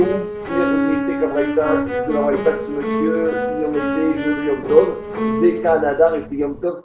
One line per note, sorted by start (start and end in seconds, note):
0.00 0.47 G#3
0.47 1.36 C#4
1.36 1.60 D4
1.63 1.86 C#4
1.86 2.09 B3
2.09 2.32 A3
2.35 2.82 G#3
2.83 3.26 A3
3.26 3.73 B3
3.75 4.16 C#4
4.16 4.63 D4
4.68 5.15 G#3
5.16 5.63 A3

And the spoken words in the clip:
où deuxième possibilité de la Braïta que ce monsieur, il en était jour de Yom Tov, Canada, et c'est Yom Tov